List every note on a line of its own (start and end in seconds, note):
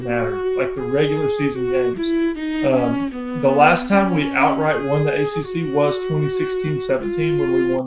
0.00 0.77 F#4
0.77 1.54 G#4
1.55 1.94 F#4
1.97 2.35 E4
2.35 2.71 D#4
2.71 3.10 C#4
3.12 3.89 B3
3.89 4.67 C#4
4.67 5.43 G#4
5.43 6.99 F#4
7.01 7.79 F4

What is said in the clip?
mattered, like the regular season games. Um, the last time we outright won the ACC was 2016 17 when we won